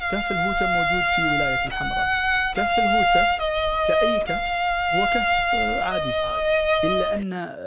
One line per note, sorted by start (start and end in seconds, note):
0.00 1.69 F5
1.70 2.55 F#5
2.55 3.38 F5
3.38 4.23 D#5
4.26 5.90 F5
5.90 7.17 D#5